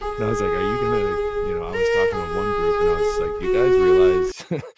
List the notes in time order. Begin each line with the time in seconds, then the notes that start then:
0.01 G#4
1.73 A#4
2.12 G#4
3.43 F#4